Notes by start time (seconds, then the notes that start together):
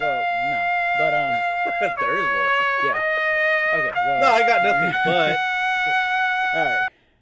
0.00 F5
1.97 C#5
2.92 D#5
3.94 F5
4.92 F#5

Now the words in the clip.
Well, no, but um, there is more. yeah. Okay. Well, No, I got nothing. But All right.